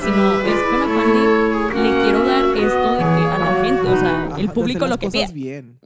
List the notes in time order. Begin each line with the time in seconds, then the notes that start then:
0.00 G3 G4 B4 E5
0.42 G#3 F4 D5
0.62 E4
0.85 A3 A4 C#5
1.51 G#4
1.71 A#3 C#4 F#4 F#5
2.14 E5
2.57 B3 D#5
2.98 E3 G#4 C#5
3.22 A#3
3.34 G#3 A#3
3.45 F#3 F#4
3.84 B2 D#4 B4